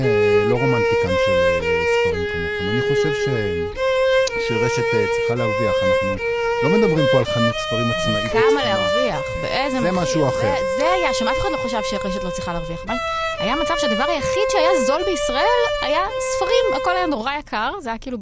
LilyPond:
\new Staff \with { instrumentName = "violin" } { \time 4/4 \tempo 4 = 112 gis'4 ais'4 c''4 ais'4 | gis'2. c''4 | ais'2 c''4. ais'8~ | ais'4 c''8 d''8 dis''4. a'8 |
d''4 c''2.~ | c''1 | e''4 d''4. c''4. | d''2 c''2 | }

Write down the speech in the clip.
אה, לא רומנטיקן של אה, ספרים כמוכם. אני חושב ש... שרשת אה, צריכה להרוויח. אנחנו לא מדברים פה על חנות ספרים אבל עצמאית כמה וקסומה. להרוויח? באיזה זה מחיר? משהו אחר. זה, זה היה שם, אף אחד לא חשב שרשת לא צריכה להרוויח. מה- היה מצב שהדבר היחיד שהיה זול בישראל היה ספרים, הכל היה נורא יקר, זה היה כאילו